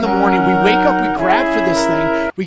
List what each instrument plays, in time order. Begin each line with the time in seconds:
0.00 bassoon F#3, clarinet C#4, oboe A#4, flute F#5
0.59 clarinet D#4
1.13 bassoon C#3, clarinet E4, oboe G#4, flute E5
1.74 oboe A#4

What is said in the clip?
the morning, we wake up, we grab for this thing, we